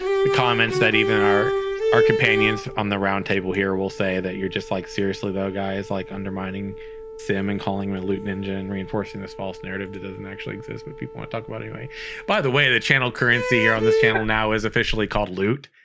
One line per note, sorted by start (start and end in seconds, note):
0.00 0.67 G4
0.69 0.91 F#4
0.92 1.79 G4
1.79 2.23 A4
2.24 2.67 G4
2.67 13.32 A4
13.32 13.77 B4
13.79 14.23 A4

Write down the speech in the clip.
the comments that even our our companions on the round table here will say that you're just like seriously though, guys, like undermining Sim and calling him a loot ninja and reinforcing this false narrative that doesn't actually exist, but people want to talk about anyway. By the way, the channel currency here on this channel now is officially called loot.